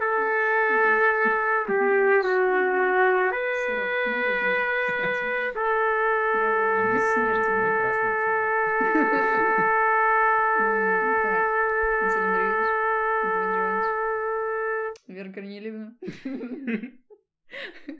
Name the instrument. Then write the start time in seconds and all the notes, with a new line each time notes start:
trumpet
0.00 A4
1.68 G4
2.23 F#4
3.31 B4
5.55 A4